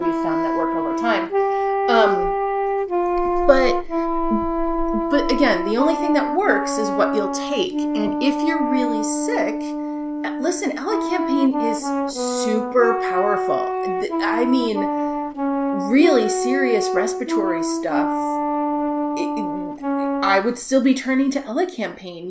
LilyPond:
\new Staff \with { instrumentName = "saxophone" } { \time 4/4 \tempo 4 = 94 e'2 g'2~ | g'8 f'4. e'2~ | e'4 d'4 cis'2 | d'1~ |
d'4 e'4 d'8 cis'8 b4 | fis'2 e'4 d'4 | cis'4 fis'2 e'4 | d'2. cis'4 | }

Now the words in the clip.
we've found that work over time. Um, but but again, the only thing that works is what you'll take. And if you're really sick, listen, elecampane is super powerful. I mean, really serious respiratory stuff. It- I would still be turning to elecampane.